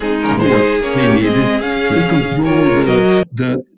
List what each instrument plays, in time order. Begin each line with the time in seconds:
0.00 cello G#3, viola C4, violin D#4 G#4
0.21 viola C#4, violin A#4
0.39 viola D#4, violin G#4 C5
0.80 cello A#3, viola C#4, violin C#5
1.00 violin G4
1.20 cello G#3, viola C4, violin G#4 D#5
1.60 cello C#4, viola C#4, violin F5
2.44 cello A#3, viola F4, violin A#4 C#5
2.67 cello G#3
2.85 cello F#3, viola F#4, violin D#5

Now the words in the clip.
power yeah. they needed. They yeah. controlled the the